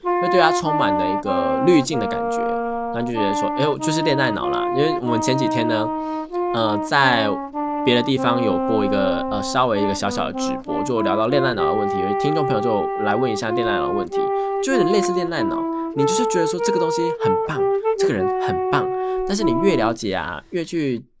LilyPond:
\new Staff \with { instrumentName = "saxophone" } { \time 4/4 \tempo 4 = 96 f'4 d'4 c'4 ais4~ | ais4 d'4 dis'4 f'4 | dis'2 f'8 dis'8 cis'4 | d'4 c'2~ c'8 d'8 |
b8 c'8 d'8 e'8 f'8 g'4.~ | g'4. f'4 g'4 f'8~ | f'8 e'4 a'4 ais'4 a'8 | g'8 a'16 g'16 fis'2 e'4 | }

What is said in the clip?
会对他充满了一个滤镜的感觉。他就觉得说，哎，就是恋爱脑啦。因为我们前几天呢，呃，在别的地方有过一个呃稍微一个小小的直播，就聊到恋爱脑的问题。有听众朋友就来问一下恋爱脑的问题，就有点类似恋爱脑。你就是觉得说这个东西很棒，这个人很棒，但是你越了解啊，越去。